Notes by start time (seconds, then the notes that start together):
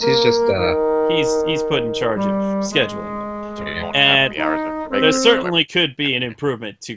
0.00 A#3
0.56 D#3
2.15 G3
2.70 G#3
4.37 D#4
4.89 C4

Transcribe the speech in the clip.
He's just uh He's he's put in charge of scheduling them. So we Yeah. won't And have the hours of regular There show certainly could be an improvement to